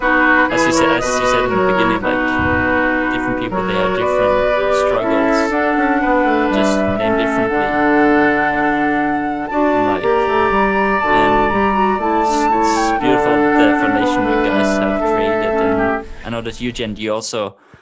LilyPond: <<
  \new Staff \with { instrumentName = "flute" } { \time 4/4 \tempo 4 = 120 b'4. cis''8 dis''4 cis''4 | b'2. cis''4 | d''2 e''4 fis''4~ | fis''4 e''2 fis''4~ |
fis''2. a''4 | ais''2 a''4 ais''4 | a''4. g''8 fis''2~ | fis''4 e''2. | }
  \new Staff \with { instrumentName = "oboe" } { \time 4/4 fis'4 gis'8 ais'8 b'4 ais'4 | fis'2. ais'4 | b'2 a'2 | b'2 a'2~ |
a'2. d''4~ | d''1~ | d''4 cis''4 a'2 | b'2 a'4. g'8 | }
  \new Staff \with { instrumentName = "clarinet" } { \time 4/4 dis'4 e'4 fis'4. e'8 | dis'2. fis'4~ | fis'4 g'4 e'4 d'4~ | d'2 cis'4 d'4~ |
d'2. fis'4 | g'2 fis'4 g'8 fis'8 | e'8 d'8 e'4 d'2~ | d'2. cis'4 | }
  \new Staff \with { instrumentName = "bassoon" } { \time 4/4 b4 e4 b,4 fis4 | b,2. fis4 | b2 cis'4 d'8 cis'8 | b8 a8 g4 a4 d4~ |
d2. d'4 | ais8 a8 g4 d4 g4 | a2 d4 d'8 cis'8 | b8 a8 g4 a2 | }
>>